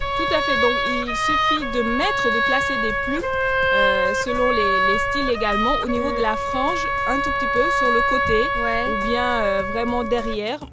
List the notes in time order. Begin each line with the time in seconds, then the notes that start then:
0.00 C#5
1.06 D#5
1.60 C#5
3.21 C5
4.26 C#5
5.33 D#5
5.86 C#5